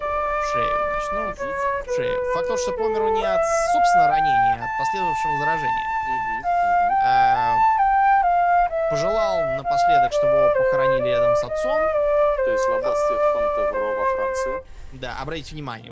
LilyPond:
\new Staff \with { instrumentName = "flute" } { \time 4/4 \tempo 4 = 131 d''2. cis''4 | b'2 a'4 e''4 | f''4 g''4 a''2~ | a''2 f''4 g''4 |
a''4 g''4 f''4 e''4~ | e''4 f''4 d''4 c''4 | d''4 dis''4 d''4 c''4 | d''2 c''2 | }